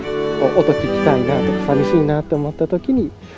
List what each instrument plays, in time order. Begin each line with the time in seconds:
0.00 cello D3, viola A3, violin F#4 D5
0.84 cello G3, viola B3, violin G4
1.23 cello F#3, viola D4, violin A4
1.68 cello G3, violin G4 B4